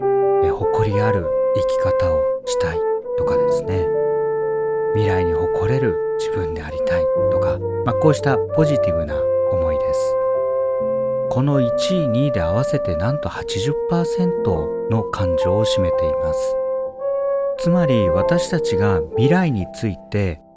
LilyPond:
\new Staff \with { instrumentName = "horn" } { \time 4/4 \tempo 4 = 99 g'4 a'8 b'8 c''2 | b'8 a'8 b'4 a'2~ | a'2. c''4~ | c''8 ais'8 c''8 a'8 d''4 c''4~ |
c''2. d''4~ | d''2 ais'2~ | ais'4 c''2. | cis''4 c''4. ais'4 a'8 | }